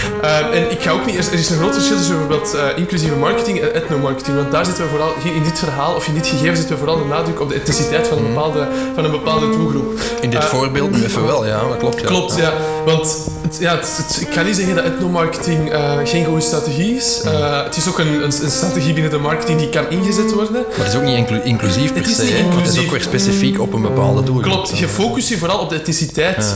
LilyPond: \new Staff \with { instrumentName = "double bass" } { \time 4/4 \tempo 4 = 78 gis8 ais8 c'8 gis8 cis'4 gis4 | ais4 c'8 cis'8 dis'2 | c'4 gis4 ais4 c'4 | a4 ais8 gis8 g8 dis8 ais4 |
dis2 dis'8 d'8 c'4 | ais2. dis'8 d'8 | c'4 ais4 a4 b4 | c'4 f4 g4 c4 | }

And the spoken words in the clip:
Um, en ik ga ook niet... Er is een groot verschil tussen bijvoorbeeld uh, inclusieve marketing en ethnomarketing. Want daar zitten we vooral... Hier in dit verhaal of in dit gegeven zitten we vooral de nadruk op de etniciteit van een hmm. bepaalde, van een bepaalde doelgroep. In dit uh, voorbeeld nu even wel, ja. Dat klopt. Ja. Klopt, ja. Want ja, het, ik kan niet zeggen dat ethnomarketing uh, geen goede strategie is. Uh, het is ook een, een, een, strategie binnen de marketing die kan ingezet worden. Maar het is ook niet inclu inclusief per het is se, niet inclusief. het is ook weer specifiek op een bepaalde doel. Klopt, je focust je vooral op de etniciteit.